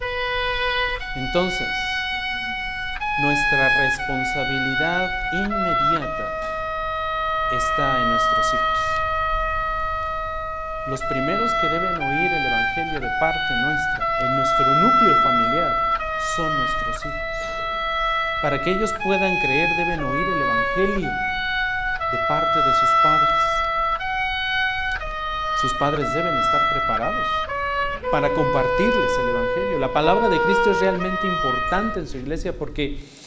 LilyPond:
\new Staff \with { instrumentName = "oboe" } { \time 4/4 \tempo 4 = 60 b'4 fis''2 gis''4 | fis''4. e''8 dis''2~ | dis''2. e''4 | g''4 fis''4 e''2 |
dis''4 e''2 gis''4 | cis''4 fis''4 e''2 | fis''4 dis''4 e''4 dis''8 cis''8 | b'2 ais'4 dis''4 | }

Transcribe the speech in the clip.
Entonces, nuestra responsabilidad inmediata está en nuestros hijos. Los primeros que deben oír el Evangelio de parte nuestra, en nuestro núcleo familiar, son nuestros hijos. Para que ellos puedan creer deben oír el Evangelio de parte de sus padres. Sus padres deben estar preparados para compartirles el Evangelio. La palabra de Cristo es realmente importante en su iglesia porque